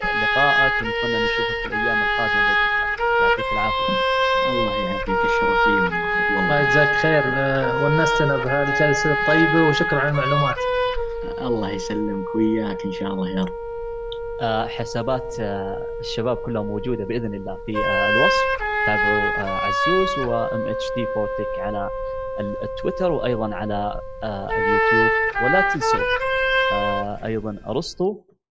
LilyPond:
\new Staff \with { instrumentName = "oboe" } { \time 4/4 \tempo 4 = 71 gis'4 ais'4 gis'4. ais'8 | c''2 ais'4 gis'4~ | gis'4 ais'4 gis'2 | cis''8 b'8 ais'2.~ |
ais'1~ | ais'4 c''4 gis'4 cis''4 | c''1~ | c''4 a'4 g'8 a'16 b'16 c''4 | }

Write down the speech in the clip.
بلقائك ونتمنى أن نشوفك في الأيام القادمة بإذن الله. يعطيك العافية. الله يعافيك. الشرف لي والله. والله. الله يجزاك خير. آه، ونستنا بهالجلسه الطيبة وشكرا على المعلومات. الله يسلمك وياك إن شاء الله يا رب. آه، حسابات الشباب كلها موجودة بإذن الله في الوصف. تابعوا عزوز وام اتش دي فورتك على التويتر وأيضا على اليوتيوب. ولا تنسوا أيضا أرسطو